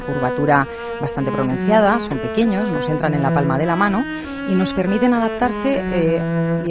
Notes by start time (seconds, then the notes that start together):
0.00 B3
0.62 A#3
1.19 G#3
1.51 F#3
1.80 G#3
2.13 A3
2.44 B3
3.02 E3
3.63 E4
3.94 D#4
4.23 C#4
4.85 B3
5.15 A3
5.42 G#3
5.76 F#3
6.04 E3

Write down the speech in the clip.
curvatura bastante pronunciada, son pequeños, nos entran en la palma de la mano y nos permiten adaptarse eh, y